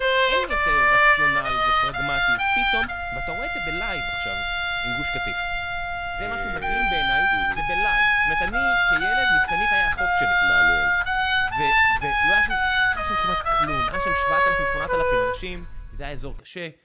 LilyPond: \new Staff \with { instrumentName = "oboe" } { \time 4/4 \tempo 4 = 125 c''4 d''2 dis''4 | f''4 g''4 f''2~ | f''1~ | f''4.~ f''16 g''2 gis''16~ |
gis''4.~ gis''16 f''4 fis''4 gis''16~ | gis''8. f''2~ f''16 fis''4 | a''4 gis''4 fis''4 dis''4 | e''8 dis''8 cis''2 b'4 | }